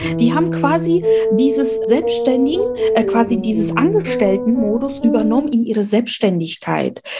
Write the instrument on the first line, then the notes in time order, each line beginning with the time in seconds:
tuba
0.00 E3
1.01 A3
2.00 A#3
2.53 B3
2.77 A3
3.02 G3
3.28 F#3
3.53 E3
4.05 B3
4.54 C#4
5.01 D4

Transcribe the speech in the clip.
Die haben quasi dieses Selbstständigen, äh, quasi dieses Angestelltenmodus übernommen in ihre Selbstständigkeit.